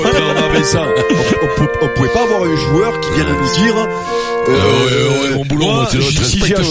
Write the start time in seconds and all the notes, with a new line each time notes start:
0.01 G3 G4 A#4 D5
0.80 A3 F4 C5 D#5
1.59 A#3 D5
2.03 A#4
2.43 D#3 G4 C5
3.21 F3 F4 A4
4.04 A#3 A#4 C#5